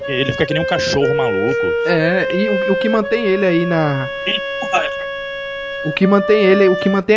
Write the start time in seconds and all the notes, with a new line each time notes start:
0.00 C#5
0.49 C5
1.00 A#4
1.98 C5
3.01 C#5
6.00 D5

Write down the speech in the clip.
que- ele fica que nem um cachorro maluco. É, e o, o que mantém ele aí na. Raiva. O que mantém ele, o que mantém